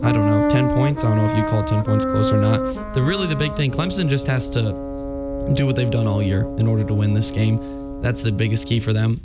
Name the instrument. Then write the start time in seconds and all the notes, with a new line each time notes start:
bassoon
0.00 D4
0.95 D#4
1.84 C4
2.74 G#3
3.64 C#3